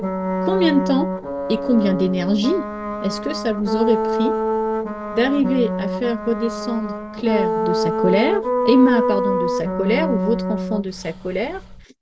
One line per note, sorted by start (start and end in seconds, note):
0.00 1.20 F#3
1.22 2.42 C#3
2.42 3.62 G#3
3.64 4.83 A3
4.83 5.42 G#3
5.42 6.01 F#3
6.01 7.21 G#3
7.24 8.42 A3
8.42 9.62 B3
9.63 10.83 F#3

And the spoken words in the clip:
Combien de temps et combien d'énergie est-ce que ça vous aurait pris d'arriver à faire redescendre Claire de sa colère, Emma, pardon, de sa colère, ou votre enfant de sa colère?